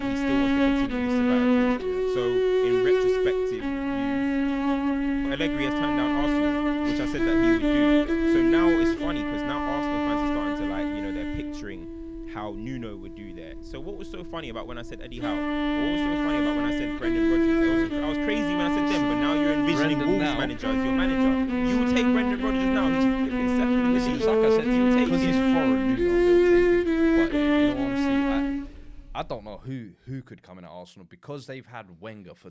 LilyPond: \new Staff \with { instrumentName = "viola" } { \time 4/4 \tempo 4 = 67 cis'4 b4 fis'2 | cis'2 d'2 | e'8 d'8 e'4 d'2~ | d'4 e'2.~ |
e'4 d'2 e'4 | d'2. c'4 | b4 c'4 b4 a8 b8 | c'4 f'4 e'8 d'8 cis'4 | }